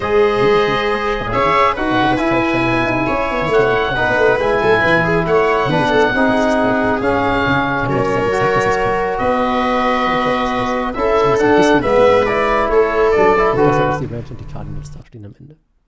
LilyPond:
<<
  \new Staff \with { instrumentName = "oboe" } { \time 4/4 \tempo 4 = 137 dis''2. e''4 | fis''4 gis''2. | fis''2 gis''2 | fis''1 |
f''2 cis''2~ | cis''4 dis''2.~ | dis''4 e''4 fis''4 e''4 | d''4 cis''4 d''4 b'4 | }
  \new Staff \with { instrumentName = "viola" } { \time 4/4 c''2. cis''4 | b'2. cis''4~ | cis''4 b'4. a'8 b'8 gis'8 | cis''4 b'8 a'8 gis'2~ |
gis'2 ais'2~ | ais'4 b'2.~ | b'4 a'2 b'4~ | b'4 a'2. | }
  \new Staff \with { instrumentName = "trombone" } { \time 4/4 gis'1 | fis'4 e'2.~ | e'4 dis'4 e'2~ | e'4 d'4 dis'2 |
cis'2. fis'4~ | fis'1~ | fis'4 e'4 d'4 b4 | e'2 d'8 e'8 fis'4 | }
  \new Staff \with { instrumentName = "tuba" } { \time 4/4 gis2. cis'4 | dis'4 e'4. dis'8 cis'8 b8 | a4 b8 a8 gis8 fis8 e4 | a4 b4 c'2 |
cis'4 cis4 fis2~ | fis4 b2.~ | b4 cis'4 d'4 gis4~ | gis4 a4 fis4 d4 | }
>>